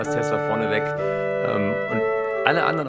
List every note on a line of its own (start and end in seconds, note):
0.00 0.94 D3
0.00 0.98 A4
0.00 1.90 D5
0.00 0.97 F#5
0.97 1.91 G3
0.97 1.89 B4
0.97 2.83 E5
1.89 2.83 A3
1.89 2.34 A4
1.89 2.83 C#5
2.34 2.81 G4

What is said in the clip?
ist Tesla vorneweg. Ähm, und alle anderen,